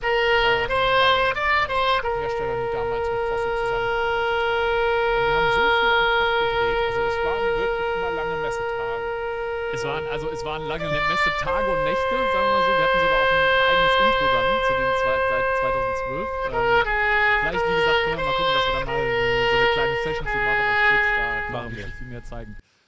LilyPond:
\new Staff \with { instrumentName = "oboe" } { \time 4/4 \tempo 4 = 89 ais'4 c''4 d''8 c''8 ais'4~ | ais'1~ | ais'1~ | ais'1 |
d''4 c''2.~ | c''1~ | c''8 ais'8 gis'4 ais'4 c''4 | ais'2 gis'2 | }